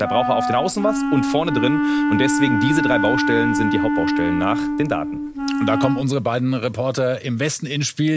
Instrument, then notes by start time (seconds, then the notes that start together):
clarinet
0.00 B3
0.75 C#4
1.42 D4
5.33 C#4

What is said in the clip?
Da braucht er auf den Außen was und vorne drin. Und deswegen diese drei Baustellen sind die Hauptbaustellen nach den Daten. Und da kommen unsere beiden Reporter im Westen ins Spiel.